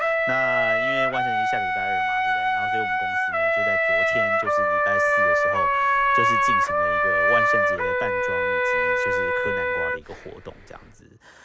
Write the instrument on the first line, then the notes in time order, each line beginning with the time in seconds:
trumpet
0.00 E5
1.13 F#5
3.33 E5
4.45 D5
5.54 C#5
6.67 D5
7.78 B4